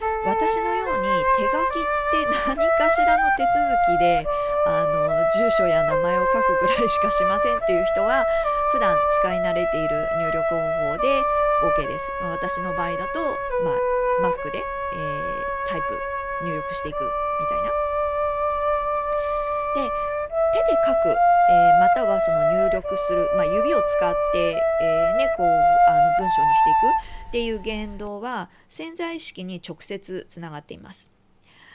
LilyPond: \new Staff \with { instrumentName = "flute" } { \time 4/4 \tempo 4 = 71 a'4 c''4 d''4 e''8 f''16 g''16 | f''4 d''4 e''4 c''4 | d''4 e''4 d''4 e''4~ | e''4 d''4 cis''2 |
b'4 cis''2. | d''1 | e''4 f''4 e''4 d''4~ | d''4 e''4 f''4 a''4 | }